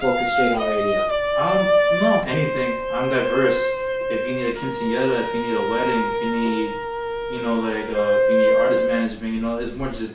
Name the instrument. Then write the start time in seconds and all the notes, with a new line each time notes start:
violin
0.00 F5
0.58 D#5
1.10 D5
2.27 C5
4.54 A#4
7.92 C5